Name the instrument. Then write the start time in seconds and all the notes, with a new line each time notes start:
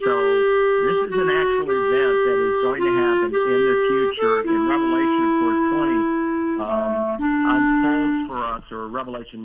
clarinet
0.00 G4
1.09 F#4
1.66 G4
2.77 F4
3.30 G4
4.17 A4
4.44 E4
6.65 A3
7.18 D4